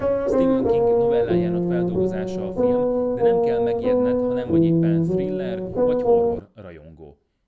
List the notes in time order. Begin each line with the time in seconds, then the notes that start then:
0.00 C#4
0.31 C4
0.64 A#3
1.29 F3
1.94 F#3
2.56 B3
3.19 A#3
3.83 B3
4.49 E3
5.07 F#3
5.76 B3
6.04 A#3